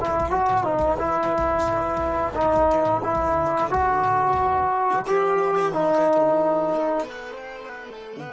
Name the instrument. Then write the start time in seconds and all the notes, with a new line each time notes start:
trombone
0.00 E4
0.30 F#4
0.63 D#4
0.98 E4
2.34 D#4
3.03 E4
3.70 F#4
5.07 G4
5.73 D#4